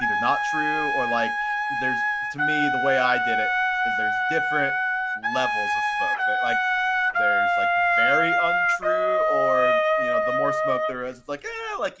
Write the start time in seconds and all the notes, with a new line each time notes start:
0.00 G#5
2.37 F#5
5.22 G#5
6.18 F#5
7.14 F5
8.82 D#5